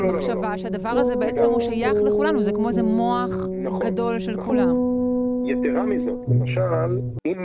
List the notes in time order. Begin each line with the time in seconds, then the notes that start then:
0.00 F#3
0.92 B3
1.36 A#3
1.83 G#3
2.71 F#3
4.50 B3
6.27 B2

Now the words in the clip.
לא, לא, מחשבה, שהדבר הזה בעצם הוא. שייך לכולנו, זה כמו איזה מוח נכון, גדול של נכון. כולם. יתרה מזאת, למשל, אם